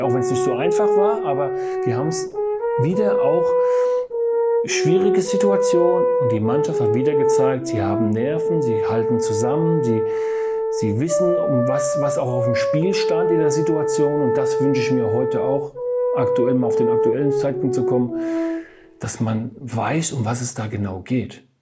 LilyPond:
\new Staff \with { instrumentName = "horn" } { \time 4/4 \tempo 4 = 103 fis'4 gis'4 fis'2 | gis'8 ais'8 b'2 ais'4 | fis'4 b'2 a'8 gis'8 | a'4 e'4 a'2~ |
a'2. d''4~ | d''4 cis''4 a'2~ | a'2. b'4~ | b'8 a'4 gis'8 fis'4 e'4 | }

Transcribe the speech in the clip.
Auch wenn es nicht so einfach war, aber wir haben es wieder auch schwierige Situation und die Mannschaft hat wieder gezeigt, sie haben Nerven, sie halten zusammen, sie Sie wissen, um was, was auch auf dem Spiel stand in der Situation. Und das wünsche ich mir heute auch, aktuell mal auf den aktuellen Zeitpunkt zu kommen, dass man weiß, um was es da genau geht,